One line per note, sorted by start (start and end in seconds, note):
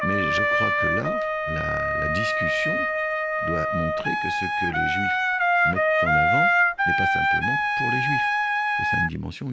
0.00 1.01 D5
1.03 4.04 D#5
4.04 4.71 G#5
4.73 5.39 F#5
5.39 5.72 F5
5.75 6.06 D#5
6.06 6.73 F5
6.77 7.41 G5
7.41 9.09 G#5